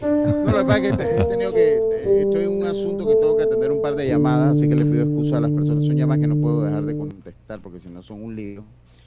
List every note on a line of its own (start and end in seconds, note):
0.01 0.50 D4
0.50 1.01 C4
1.02 1.51 A#3
1.51 2.02 A3
2.03 3.03 G3
3.03 4.05 A3
4.07 7.11 D3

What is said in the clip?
No, lo que pasa es que he tenido que, estoy en un asunto que tengo que atender un par de llamadas, así que le pido excusa a las personas. Son llamadas que no puedo dejar de contestar porque si no son un lío.